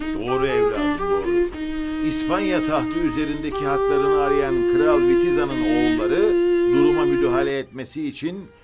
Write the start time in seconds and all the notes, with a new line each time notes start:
0.00 D#4
0.27 G4
0.48 G#4
0.75 D4
0.98 G4
1.24 F4
1.53 D#4
3.51 G4
4.47 F4
5.50 D#4
5.99 F4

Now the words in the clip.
Doğru evladım doğru. İspanya tahtı üzerindeki haklarını arayan Kral Vitiza'nın oğulları duruma müdahale etmesi için